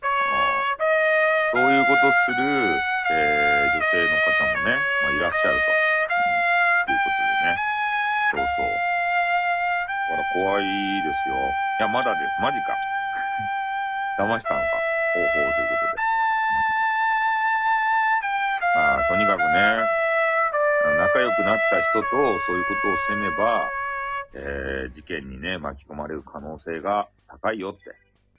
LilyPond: \new Staff \with { instrumentName = "trumpet" } { \time 4/4 \tempo 4 = 79 cis''4 dis''4 f''4 fis''4 | f''4 dis''4 cis''4 dis''4 | f''4 g''4 gis''4 f''4~ | f''4 g''2.~ |
g''2. e''4~ | e''4 a''2. | g''8 f''8 e''8 f''8 e''4 d''4 | e''4 cis''2. | }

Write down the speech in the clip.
あそういうことする、えー、女性の方もね、まあ、いらっしゃると。うん。いうことでね。そうそう。だから怖いですよ。いや、まだです。マジか。騙したのか。方法ということで。まあ、とにかくね、あの仲良くなった人とそういうことをせねば、えー、事件にね、巻き込まれる可能性が高いよって。